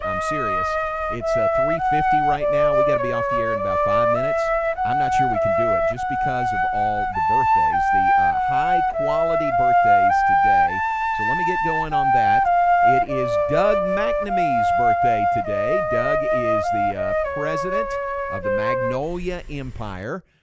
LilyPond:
\new Staff \with { instrumentName = "flute" } { \time 4/4 \tempo 4 = 101 dis''2 e''4 fis''4 | d''4 cis''4 d''4 e''4 | fis''4 e''4 fis''2 | a''4 g''4 fis''4 e''4 |
f''4 g''4 a''2 | g''4 f''4 d''2 | f''2 dis''2 | f''8 dis''8 cis''2 c''4 | }